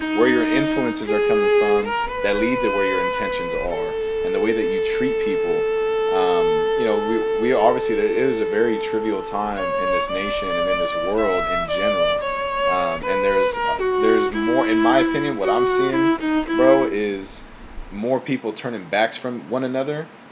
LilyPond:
\new Staff \with { instrumentName = "violin" } { \time 4/4 \tempo 4 = 113 dis'2 gis'4. ais'8 | b'2. a'4~ | a'1~ | a'1~ |
a'2 cis''4 d''4~ | d''4 e''4 d''4 cis''4~ | cis''8 b'4 ais'8 fis'4 e'4~ | e'4 fis'4 e'8 dis'8 e'4 | }